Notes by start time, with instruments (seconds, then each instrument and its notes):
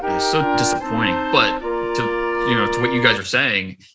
0.00 bassoon D#4, clarinet G4, oboe A#4, flute G5
0.39 bassoon D4, clarinet F4
0.79 bassoon C4, clarinet D#4, oboe C5, flute A5
1.59 bassoon A#3, clarinet F4, oboe D5, flute A#5